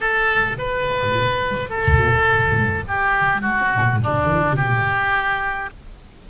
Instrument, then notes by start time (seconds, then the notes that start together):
oboe
0.00 A4
0.58 B4
1.69 A4
2.87 G4
3.41 F#4
4.03 D4
4.56 G4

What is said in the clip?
Ну, але хто окрема? Ну, так так. Ну, Трухович уже нам.